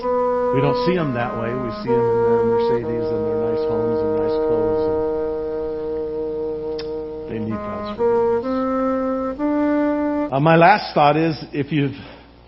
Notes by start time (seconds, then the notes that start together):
0.00 B3
0.95 G#3
1.85 A#3
2.80 D#3
7.49 G#3
7.96 A#3
8.41 C4
9.37 D4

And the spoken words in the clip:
We don't see them that way. We see them in their Mercedes and their nice homes and nice clothes, and they need God's forgiveness. Uh, my last thought is if you've